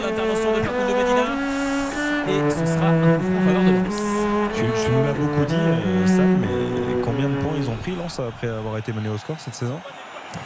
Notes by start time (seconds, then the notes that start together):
0.00 A3
0.67 B3
1.26 C#4
1.94 D4
2.26 D3
2.56 E3
3.20 F#3
3.87 G#3
4.50 A3
5.16 D3
5.48 E3
5.83 F#3
6.42 B2
7.06 C#3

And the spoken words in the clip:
L'intervention de Facundo Medina. Et ce sera un coup franc en faveur de Lens. Tu, tu nous l'as beaucoup dit, euh, Sam, mais combien de points ils ont pris, Lens, après avoir été mené au score cette saison?